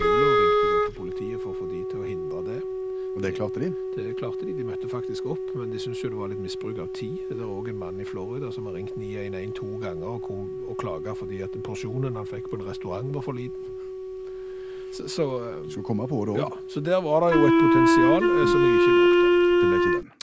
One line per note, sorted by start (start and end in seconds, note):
0.00 0.88 G#4
0.91 17.27 F#4
17.28 18.19 E4
18.19 20.01 F4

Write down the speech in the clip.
jula, og ringte da til politiet for å få de til å hindre det. Og det klarte de. Det klarte de, de møtte faktisk opp, men de syntes jo det var litt misbruk av tid. Det er òg en mann i Florida som har ringt 911 to ganger og, kom, og klaga fordi at porsjonen han fikk på en restaurant var for liten. Så, så, Du skal komme på det òg. ja, så der var det jo et potensial eh, som jeg ikke brukte. Det ble ikke den.